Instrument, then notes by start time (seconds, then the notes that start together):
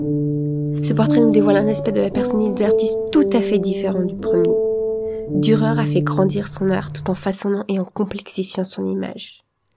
tuba
0.00 D3
1.04 D4
1.57 C#4
2.13 B3
2.62 A3
3.12 G3
4.22 A3
5.27 D3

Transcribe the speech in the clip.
Ce portrait nous dévoile un aspect de la personnalité de l'artiste tout à fait différent du premier. Dürer a fait grandir son art tout en façonnant et en complexifiant son image.